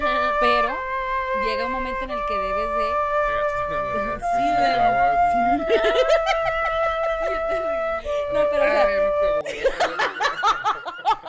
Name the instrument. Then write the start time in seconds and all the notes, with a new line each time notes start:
flute
0.00 D5
0.68 C5
2.08 D5
4.21 F5
5.58 E5
8.04 D5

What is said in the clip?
pero llega un momento en el que debes de... Que gachas una verga. Sí, de- clavo así. Qué terrible. No, pero, o sea- "Ay, ya me pegó, güey".